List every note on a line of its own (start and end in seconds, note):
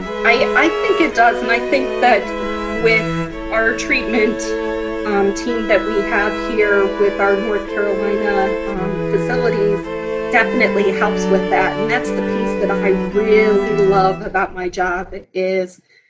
0.00 0.58 G#3
0.00 1.14 G#4
0.00 0.57 B4
0.00 1.09 E5
0.57 1.13 A#3
0.57 1.10 C#5
1.10 1.68 B3
1.10 2.23 F#4
1.10 3.28 B4
1.10 2.19 D#5
1.68 2.22 A3
2.19 2.76 G#3
2.19 10.97 E4
2.19 3.28 E5
2.79 3.31 E3
3.31 5.47 A3
3.31 5.46 A4
3.31 5.47 C#5
5.46 7.65 G#3
5.46 7.64 B4
5.46 6.56 E5
6.60 7.67 D5
7.66 8.76 A3
7.66 8.75 A4
7.66 8.76 C5
8.76 9.84 E3
8.76 9.83 G#4
8.76 9.83 B4
9.83 10.38 A3
9.83 13.11 A4
9.83 10.92 C5
10.41 10.94 G3
10.94 11.47 F#3
10.94 13.10 D4
10.94 12.03 D5
11.47 12.01 D3
12.03 12.56 G3
12.03 13.12 B4
12.56 13.10 F#3
13.10 13.67 G3
13.10 14.19 B3
13.10 14.24 G4
13.10 14.22 E5
13.69 14.23 E3